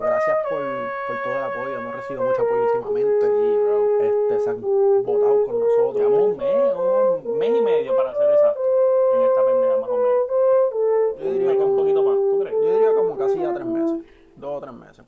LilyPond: \new Staff \with { instrumentName = "horn" } { \time 4/4 \tempo 4 = 137 dis''4 cis''2.~ | cis''4 c''8 ais'4 gis'4.~ | gis'2~ gis'8 g'4 gis'8~ | gis'8 ais'4 gis'4 cis''4 c''8~ |
c''8 ais'4. c''8 d''4 c''8~ | c''2~ c''8 b'4 c''8~ | c''8 a'4 g'2~ g'8~ | g'8 a'4. g'8 f'8 e'4 | }